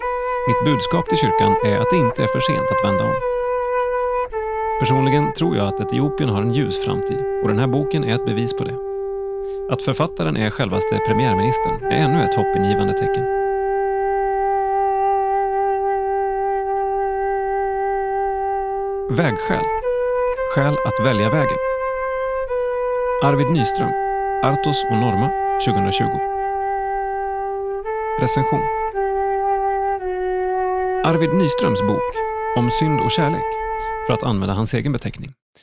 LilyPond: \new Staff \with { instrumentName = "flute" } { \time 4/4 \tempo 4 = 56 b'4 a'8 b'8 c''4 b'4 | a'4 g'2.~ | g'2 a'4 g'4~ | g'1~ |
g'2 a'8 b'8 c''4~ | c''4 b'4 g'2~ | g'2 a'4 g'4 | fis'4 b'4 a'2 | }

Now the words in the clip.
Mitt budskap till kyrkan är att det inte är för sent att vända om. Personligen tror jag att Etiopien har en ljus framtid och den här boken är ett bevis på det. Att författaren är självaste premiärministern är ännu ett hoppingivande tecken. Vägskäl. Skäl att välja vägen. Arvid Nyström, Artos och Norma, 2020. Recension. Arvid Nyströms bok Om synd och kärlek, för att använda hans egen beteckning,